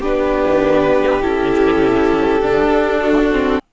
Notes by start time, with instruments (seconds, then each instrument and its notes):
0.00 cello B3, viola D4, violin G4 B4
1.22 cello C#4, viola E4, violin A4
2.41 cello D4, viola D4
3.00 violin F#4
3.31 viola C4